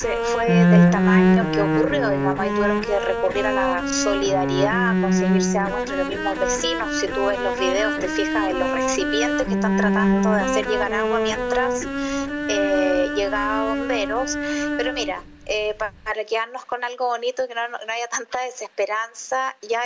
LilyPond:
\new Staff \with { instrumentName = "cello" } { \time 4/4 \tempo 4 = 127 ais4 f4 fis4 dis4 | cis4 gis4 ais4 c'4 | cis'4 cis4 fis2 | b8 cis'8 dis'8 b8 e'8 d'8 c'8 b8 |
c'8 d'8 dis'4 c'4 d'4 | g2 c'8 b8 a4 | b4 cis'4 d'2 | cis'2 d'2 | }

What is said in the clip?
fue del tamaño que ocurrió, digamos, ahí tuvieron que recurrir a la solidaridad, a conseguirse agua entre los mismos vecinos, si tú ves los videos te fijas en los recipientes que están tratando de hacer llegar agua mientras eh, llegaba bomberos, pero mira, eh, para quedarnos con algo bonito, que no, no, haya tanta desesperanza, ya